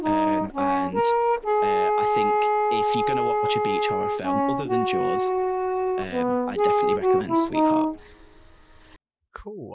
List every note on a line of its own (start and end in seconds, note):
0.00 0.47 D#4
0.51 0.92 C#4
0.92 1.39 A#4
1.42 4.19 G#4
4.19 4.65 C#4
4.65 6.05 F#4
6.09 6.55 B3
6.55 6.98 G#4
6.98 7.22 F#4
7.25 7.49 E4
7.50 7.96 D#4